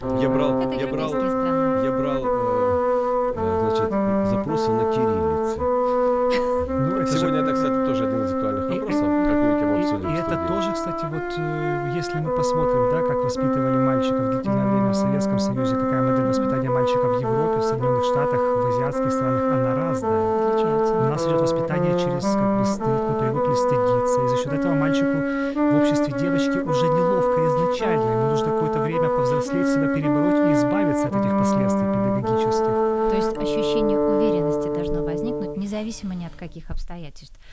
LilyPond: \new Staff \with { instrumentName = "bassoon" } { \time 4/4 \tempo 4 = 54 c4 c'4 b4 a8 g8 | a4 b4 c'2 | d'4 e'4 f'4 b4 | c'4 g4 c'4 b8 a8 |
b4 c'4 a4 e8 f8 | g8 a8 b4 cis'4 d'8 cis'8 | b4 a4 b8 cis'8 d'4 | g4 a4 d2 | }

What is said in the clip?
Я брал, Это я брал, страны. я брал, э, э, значит, запросы на кириллице. Ну, это Сегодня же- это, кстати, тоже один из актуальных И- вопросов. и- Как-нибудь его И- обсудим И, в это тоже, кстати, вот э, если мы посмотрим, да, как воспитывали мальчиков длительное время в Советском Союзе, какая модель воспитания мальчиков в Европе, в Соединенных Штатах, в азиатских странах, она разная. Отличаются. У нас идет воспитание через как бы стыд, мы привыкли стыдиться, и за счет этого мальчику в обществе девочки уже неловко изначально, ему нужно какое-то время повзрослеть, себя перебороть и избавиться от этих последствий педагогических. То есть ощущение уверенности должно возникнуть независимо ни от каких обстоятельств.